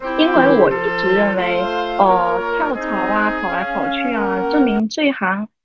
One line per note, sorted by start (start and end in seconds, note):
0.00 0.68 C4
0.00 0.69 E4
0.00 0.70 G4
0.00 1.36 C5
0.68 1.36 F3
0.68 2.76 F4
0.68 1.37 A4
1.36 2.05 A3
1.36 2.06 C5
1.36 2.04 F5
2.04 2.73 A#3
2.04 2.73 A#4
2.04 2.73 C#5
2.73 3.42 C4
2.73 3.44 D#4
2.73 4.11 G#4
2.73 3.42 D#5
3.44 4.80 C#4
3.44 4.13 C#4
3.44 4.15 F5
4.13 4.80 A#3
4.13 4.80 A#4
4.13 4.80 F#5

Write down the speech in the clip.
因为我一直认为，呃，跳槽啊，跑来跑去啊，证明这一行